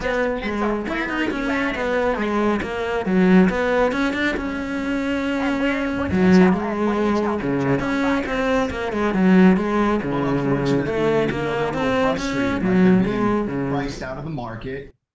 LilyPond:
\new Staff \with { instrumentName = "cello" } { \time 4/4 \tempo 4 = 138 b4 gis4 e'8 dis'8 cis'4 | b4 gis4 ais4 fis4 | b4 cis'8 d'8 cis'2~ | cis'2 fis4 gis4~ |
gis4 cis4 cis'4 c'4 | ais8 gis8 fis4 gis4 cis4~ | cis4 a4 ais4 c'4 | cis'4 fis4 gis4 cis4 | }